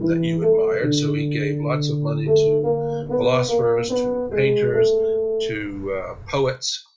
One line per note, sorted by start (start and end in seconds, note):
0.00 0.41 E3
0.41 0.81 A3
0.81 2.25 D3
2.26 2.63 A3
2.63 3.04 A#3
3.09 3.48 B3
3.48 3.89 A#3
3.89 4.30 B3
4.31 4.72 G#3
4.73 5.55 A3